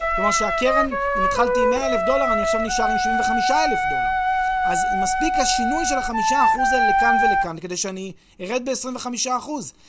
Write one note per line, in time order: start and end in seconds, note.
0.00 0.64 E5
0.64 0.86 D#5
0.90 1.34 C#5
1.34 1.79 B4
1.80 2.66 E5
2.66 6.11 F#5
6.12 6.56 A5
6.57 7.46 G5